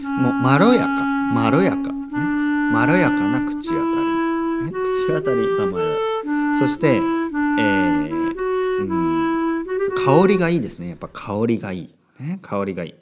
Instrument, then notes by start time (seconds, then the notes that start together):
clarinet
0.00 C#4
2.09 D4
3.64 E4
4.70 F#4
5.22 G4
5.72 A4
6.23 D4
6.78 E4
7.30 D4
8.07 E4
8.34 F#4
8.86 E4
9.65 F#4
9.78 G4
9.88 F#4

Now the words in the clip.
もうまろやか。まろやか。ね？まろやかな口当たり、ね、口当たりがまろやか。そして、えー、うん香りがいいですね。やっぱ香りがいい、ね、香りがいい。